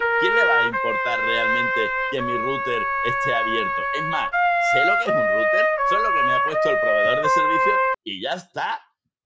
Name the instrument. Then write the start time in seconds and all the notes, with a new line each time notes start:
trumpet
0.00 A#4
0.73 C5
2.18 C#5
4.32 F5
5.06 D#5
5.77 C#5
6.51 D#5
7.23 C5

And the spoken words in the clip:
¿Quién le va a importar realmente que mi router esté abierto? Es más, sé lo que es un router, son lo que me ha puesto el proveedor de servicio y ya está.